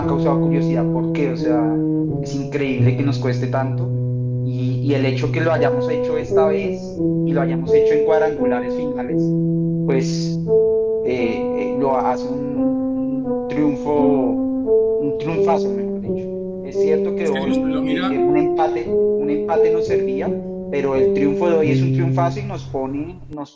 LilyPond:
\new Staff \with { instrumentName = "tuba" } { \time 4/4 \tempo 4 = 86 e2 dis4 cis4 | b,1 | b4 g8 fis8 e4 a4 | b4 e2 a4 |
b2 c'4 b4 | c'4 a4 g4 fis4 | g4 c'4 f'4 gis4 | a8 g8 fis4 g4 c4 | }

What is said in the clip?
ha causado curiosidad por qué, o sea, es increíble que nos cueste tanto y, el hecho que lo hayamos hecho esta vez y lo hayamos hecho en cuadrangulares finales, pues eh, eh, lo hace un, triunfo, un triunfazo, mejor dicho. Es cierto que hoy un empate, un empate nos servía, pero el triunfo de hoy es un triunfazo y nos pone, nos